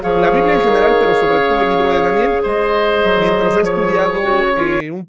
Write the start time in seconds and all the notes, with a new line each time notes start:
0.00 F3 G#4 C#5 F5
0.65 D#3
1.25 C#3
2.42 G#3 C5 D#5
3.03 F#3
3.60 F3 C#5
4.21 C#3 F#4
4.55 F4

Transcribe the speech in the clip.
la Biblia en general, pero sobre todo el libro de Daniel. Mientras he estudiado un